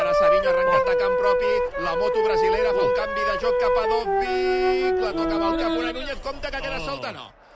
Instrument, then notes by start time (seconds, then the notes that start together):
flute
0.00 D5
0.43 C5
0.83 B4
1.72 C#5
1.92 B4
2.14 A4
2.56 B4
2.98 C#5
3.41 B4
3.81 A4
4.03 G4
4.24 F#4
5.12 E4